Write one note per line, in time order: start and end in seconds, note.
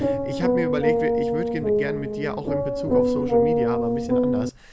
0.00 0.41 C#4
0.41 0.81 B3
0.81 1.62 A#3
1.62 2.44 G#3
2.47 2.88 C#4
2.90 3.29 B3
3.29 4.09 A#3
4.09 4.49 B3